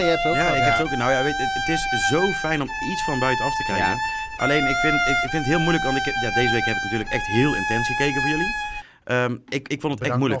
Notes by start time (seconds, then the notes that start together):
0.00 F5
0.84 G5
2.67 A5
4.38 F5
5.27 G5
7.06 G#5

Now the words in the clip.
Ja, je hebt ze ook ja, gehad, ik ja. heb ze ook. Nou ja, weet, het, het is zo fijn om iets van buitenaf te krijgen. Ja. Alleen, ik vind, ik, ik vind het heel moeilijk, want ik, ja, deze week heb ik natuurlijk echt heel intens gekeken voor jullie. Ehm, ik, ik vond het Bedankt echt moeilijk.